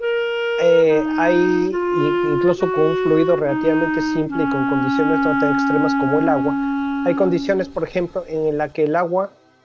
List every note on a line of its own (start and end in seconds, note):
0.00 0.85 A#4
0.85 1.70 D#4
1.70 2.56 F4
2.56 3.42 F#4
3.43 4.27 D#4
4.27 7.70 C#4